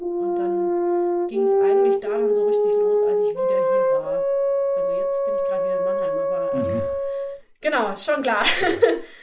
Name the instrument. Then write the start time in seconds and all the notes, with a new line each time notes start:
horn
0.00 F4
1.32 G4
2.03 G#4
3.35 C5
4.03 C#5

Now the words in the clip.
Und dann ging es eigentlich da dann so richtig los, als ich wieder hier war. Also jetzt bin ich gerade wieder in Mannheim, aber ähm, mhm. genau, ist schon klar.